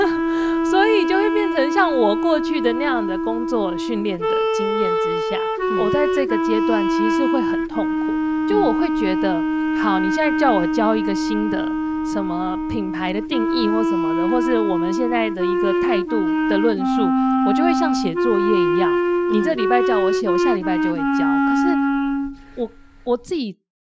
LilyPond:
\new Staff \with { instrumentName = "clarinet" } { \time 4/4 \tempo 4 = 86 e'1~ | e'2 a'2 | fis'4 e'2 dis'4~ | dis'1~ |
dis'2. e'4~ | e'2 f'4 dis'4 | c'2 f'2 | fis'4 f'8 dis'8 cis'2 | }